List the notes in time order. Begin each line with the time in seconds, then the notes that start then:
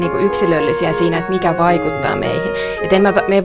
0.00 C#4 F4 G#4 C#5
0.28 B3
0.55 A#3 A#4
0.84 G#3
1.12 F#3 F#4
1.38 F3 C5
1.65 D#3 G#4 C#5 F5
1.95 C#3
2.21 F#3 A#4 D#5
2.76 G#3 G#4 C5
3.04 F#4 A#4